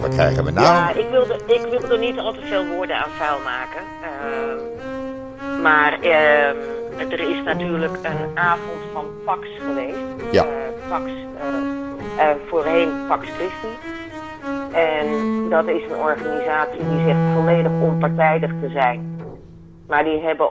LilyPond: \new Staff \with { instrumentName = "double bass" } { \time 4/4 \tempo 4 = 100 c4 c'8 ais8 gis8 ais8 c'4 | d'4 dis'2 ais4 | c'4 cis'4 ais4. c'8 | cis'8 f8 fis8 dis8 gis2 |
cis'8 c'8 ais4 c'4 cis'4 | gis4 cis'4 dis'4 e'8 dis'8 | cis'8 b8 a4. ais8 b4 | e1 | }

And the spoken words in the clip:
wat krijgen we nou? Ja, ik wilde, ik wilde niet al te veel woorden aan vuil maken. Ehm, maar ehm, er is natuurlijk een avond van Pax geweest. Ja. Pax, voorheen Pax Christi. En dat is een organisatie die zegt volledig onpartijdig te zijn. Maar die hebben